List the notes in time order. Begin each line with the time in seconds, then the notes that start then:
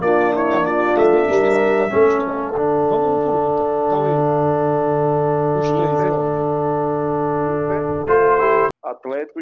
0.00 A#3 D4 F4 D5
0.33 E4 C#5
0.65 F4 D5
0.97 A3 E5
1.27 G3 A#4
1.89 A3 C#4 A4
2.22 F5
2.55 D3 D4
8.07 A3 F4 C5
8.38 E4 G4